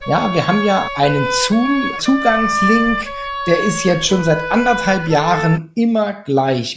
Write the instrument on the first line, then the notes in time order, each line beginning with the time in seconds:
oboe
0.00 C#5
1.02 B4
1.50 C#5
2.04 D5
3.05 C#5
4.08 B4
5.09 A4